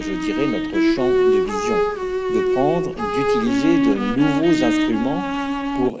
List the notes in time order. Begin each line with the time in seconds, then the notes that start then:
0.00 D#4
0.73 E4
0.96 F#4
1.48 G#4
1.96 F#4
2.98 G#4
3.46 C#4
3.96 B3
4.17 C#4
4.43 D#4
4.91 C#4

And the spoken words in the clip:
je dirais, notre champ de vision, de prendre, d'utiliser de nouveaux instruments pour